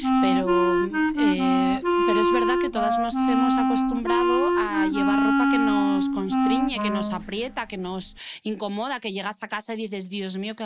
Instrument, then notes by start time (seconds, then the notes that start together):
clarinet
0.00 C4
0.43 F4
0.90 D#4
1.13 D4
1.35 C4
1.82 F4
2.71 A#3
3.11 C4
4.03 F4
4.68 D#4
4.90 C#4
6.27 C4
6.71 G#3